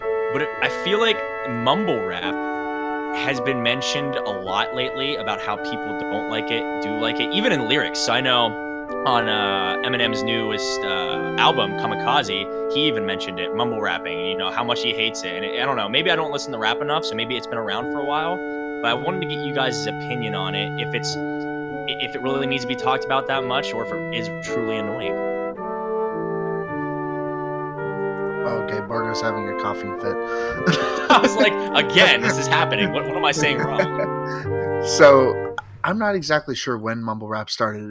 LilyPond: <<
  \new Staff \with { instrumentName = "trumpet" } { \time 4/4 \tempo 4 = 54 e''2 fis''4 d''4 | e''4 fis''2. | d''4 e''4 g''4 e''4~ | e''1 |
fis''1~ | fis''4 e''2 d''4~ | d''4 ais'4 c''4 d''4 | c''8 ais'8 a'8 g'8 a'4 g'4 | }
  \new Staff \with { instrumentName = "horn" } { \time 4/4 cis''2 a'4 b'4 | a'1 | g'2. a'4~ | a'1~ |
a'1 | b'2 e'4 a'8 g'8 | fis'4 g'4 f'4. fis'8 | g'2 fis'4 d'4 | }
  \new Staff \with { instrumentName = "trombone" } { \time 4/4 a'2 fis'2 | e'4 d'2.~ | d'4 c'4. d'8 cis'4~ | cis'1 |
d'1~ | d'2 cis'8 b8 a4 | d'4. dis'8 d'8 c'8 ais8 c'8 | d'4 dis'4 a8 c'8 ais4 | }
  \new Staff \with { instrumentName = "tuba" } { \time 4/4 a8 b8 cis'8 a8 d'4 b4 | cis'4 d'2. | b4 c'4 e4 a4~ | a1 |
d'4 d2 d'8 cis'8 | b8 a8 g8 e8 a8 g8 fis8 e8 | d4 g4 a4 ais8 a8 | g4 c8 d16 dis16 d4 g,4 | }
>>